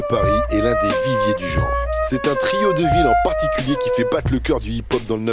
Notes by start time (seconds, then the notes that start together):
0.00 D5
0.48 D#5
0.91 C5
1.40 C#5
1.86 D#5
2.11 C#5
2.34 C5
2.81 F5
3.26 D#5
3.66 C#5
3.74 B4